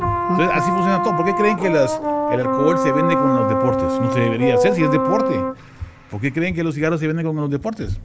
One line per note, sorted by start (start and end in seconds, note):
0.00 1.58 F4
1.62 2.00 D#4
2.00 2.40 D4
2.40 4.37 C4
4.37 4.77 B3
4.77 5.56 C4